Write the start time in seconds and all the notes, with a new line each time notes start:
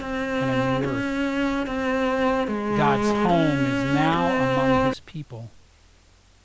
0.00 C4
0.84 C#4
1.66 C4
2.47 G#3
3.30 C#4
4.14 C4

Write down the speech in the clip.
and a new earth. God's home is now among his people,